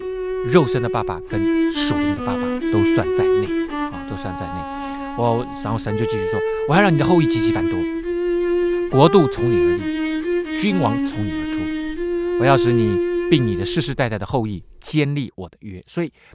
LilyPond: \new Staff \with { instrumentName = "viola" } { \time 4/4 \tempo 4 = 138 fis'2. e'4 | d'4 b4 e'4 fis'4 | e'8 d'8 cis'2.~ | cis'4. a'2 e'8~ |
e'2~ e'8 f'4.~ | f'8 g'4 f'4 dis'4 f'8 | dis'8 cis'4 dis'2 f'8~ | f'1 | }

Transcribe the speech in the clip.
肉身的爸爸跟属灵的爸爸都算在内啊，都算在内。我然后神就继续说，我要让你的后裔极其繁多，国度从你而立，君王从你而出。我要使你并你的世世代代的后裔坚立我的约，所以